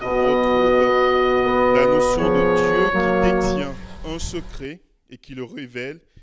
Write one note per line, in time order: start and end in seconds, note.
0.00 1.44 B2
0.00 2.89 B3
0.00 2.16 F#4
0.00 2.17 D#5
1.44 2.16 B3
2.16 2.92 F3
2.16 2.88 G#4
2.16 3.62 C#5
2.89 3.65 F#3
2.89 3.61 A#3
2.89 3.63 F#4